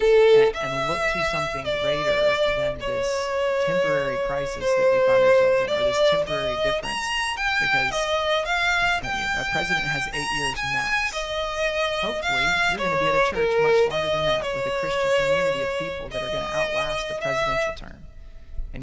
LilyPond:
\new Staff \with { instrumentName = "violin" } { \time 4/4 \tempo 4 = 108 a'4 e''2 d''4~ | d''4 cis''2.~ | cis''16 c''2 d''4 dis''8.~ | dis''16 ais''4 g''4 dis''4 f''8.~ |
f''16 g''2 ais''8. gis''4 | dis''2 f''4 cis''4 | ais'4 dis''4 cis''2~ | cis''4 dis''2 e''4 | }